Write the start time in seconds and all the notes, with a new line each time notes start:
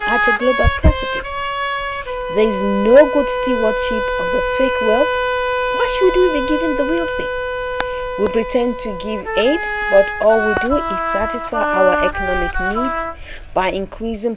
0.00 G#4
0.39 C#5
0.82 C5
1.23 C#5
2.05 B4
9.24 A4
9.44 G#4
10.28 F#4
10.69 E4
11.51 D4
12.12 G4
12.53 F#4
12.74 E4